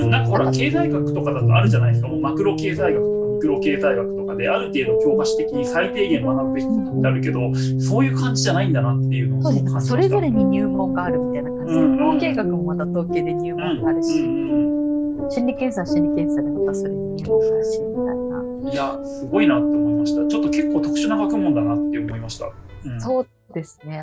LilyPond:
\new Staff \with { instrumentName = "tuba" } { \time 4/4 \tempo 4 = 87 ais,8 c8 d4 ais,4 dis4 | gis4 g2 a4 | b4 c'4 c2~ | c2. c'4 |
b4 c'4 f4 f'4 | e'4 d'4 cis'4 d'4 | g4 a4 b4 cis'4 | d'1 | }